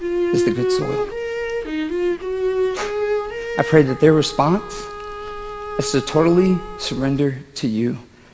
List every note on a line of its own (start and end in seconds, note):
0.00 0.55 F4
0.55 0.81 F#4
0.81 1.09 G#4
1.11 1.65 A#4
1.65 1.89 D#4
1.89 2.17 F4
2.21 2.76 F#4
2.76 3.30 G#4
3.30 3.85 A#4
3.86 7.19 G#4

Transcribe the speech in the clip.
is the good soil. I pray that their response is to totally surrender to you.